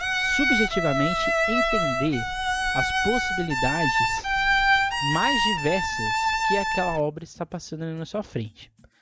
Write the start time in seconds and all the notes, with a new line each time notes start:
0.00 F#5
0.70 E5
2.12 F#5
3.49 A5
4.23 G5
4.90 A#5
5.58 A5